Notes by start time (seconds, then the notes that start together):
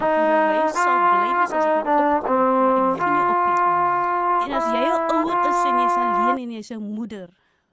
0.00 D#4
0.74 F4
1.50 D#4
1.85 D4
2.26 C4
2.98 F4
4.52 E4
5.27 F4